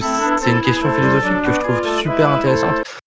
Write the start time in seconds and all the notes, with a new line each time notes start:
0.00 A3 C4 E4 A4
0.19 B3 D4
0.39 C4 E4 A4
0.61 B3 G#4 B4
0.80 A3 A4 C5
1.00 G3
1.21 F#3 D4 D5
1.42 B3 F#4
1.62 F4 G#4
1.82 A3 A4
2.03 G#3 E4 B4 E5
2.45 A3 A4 C5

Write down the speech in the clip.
c'est une question philosophique que je trouve super intéressante.